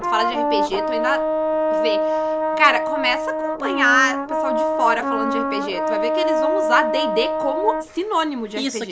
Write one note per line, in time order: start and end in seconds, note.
0.00 0.33 F4
0.33 0.69 D4
0.75 3.58 D#4
3.58 4.28 C#4
4.28 4.99 D#4
5.00 5.71 C#4
5.72 7.86 D#4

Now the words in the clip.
tu fala de RPG, tu ainda vê. Cara, começa a acompanhar o pessoal de fora falando de RPG. Tu vai ver que eles vão usar DD como sinônimo de Isso, RPG.